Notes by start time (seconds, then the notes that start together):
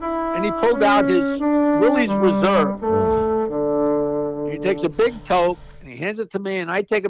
0.00 E4
0.70 C#4
1.39 D4
2.06 G3
2.81 A3
3.49 D3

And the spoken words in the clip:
and he pulled out his Willie's Reserve. Ugh. He takes a big toke and he hands it to me, and I take a